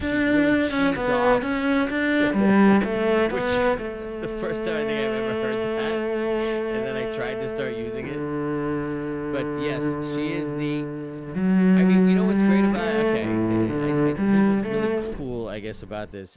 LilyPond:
\new Staff \with { instrumentName = "cello" } { \time 4/4 \tempo 4 = 127 d'4. cis'8 b4 cis'4 | d'4 g4 a4 b4 | a1~ | a1~ |
a4 d2.~ | d1 | fis2 g4 a4 | a,4 d4 g4 a4 | }